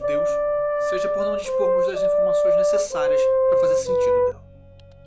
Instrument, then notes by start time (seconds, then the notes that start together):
horn
0.00 D5
1.44 C5
1.93 D5
2.90 C5
3.85 B4